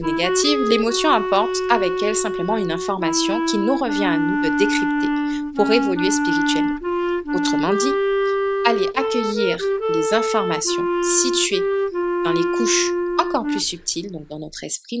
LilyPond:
\new Staff \with { instrumentName = "clarinet" } { \time 4/4 \tempo 4 = 141 e'8 fis'8 gis'4 fis'2~ | fis'2. e'4~ | e'4 d'2.~ | d'4 cis'4 d'2 |
f'4 d'4 g'2~ | g'4 a'4 ais'8 g'8 a'4~ | a'4 f'2 g'4 | f'2.~ f'8 d'8 | }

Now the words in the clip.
ou négative, l'émotion apporte avec elle simplement une information qui nous revient à nous de décrypter pour évoluer spirituellement. Autrement dit, aller accueillir les informations situées dans les couches encore plus subtiles, donc dans notre esprit